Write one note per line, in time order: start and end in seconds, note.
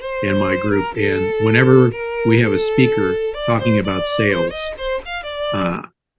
0.00 0.70 C5
0.70 0.94 A#4
0.95 1.91 A4
1.92 2.40 A#4
2.41 3.33 A4
3.33 3.57 D5
3.58 3.82 C5
3.84 4.30 D5
4.30 4.50 C5
4.50 4.74 D#5
4.78 5.02 C5
5.05 5.22 F5
5.22 5.70 D5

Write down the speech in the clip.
in my group. And whenever we have a speaker talking about sales, uh,